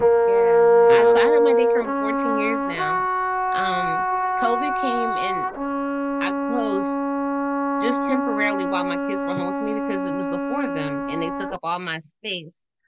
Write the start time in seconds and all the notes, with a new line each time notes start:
0.00 A#3
1.84 C#4
2.77 F#4
5.54 C#4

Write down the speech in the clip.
Yeah. You I so I had my daycare for 14 years now. Um, COVID came and I closed just temporarily while my kids were home with me because it was the four of them and they took up all my space.